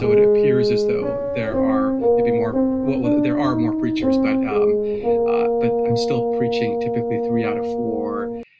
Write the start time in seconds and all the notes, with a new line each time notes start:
0.00 G#3
1.00 C#4
1.52 C4
2.01 A#3
2.52 C4
3.03 D4
3.50 D#4
4.02 C4
4.49 G#3
5.03 A#3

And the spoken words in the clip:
so it appears as though there are maybe more. Well, there are more preachers, but um, uh, but I'm still preaching typically three out of four